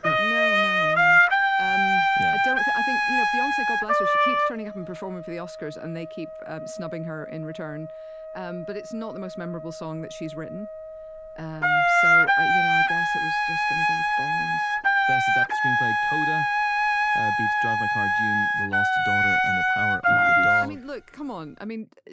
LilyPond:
\new Staff \with { instrumentName = "trumpet" } { \time 4/4 \tempo 4 = 93 dis''4. f''8 g''2 | gis''2 d''4 dis''4~ | dis''1~ | dis''1~ |
dis''2 f''4 g''4 | gis''2. g''4 | gis''1~ | gis''4 fis''2 f''4 | }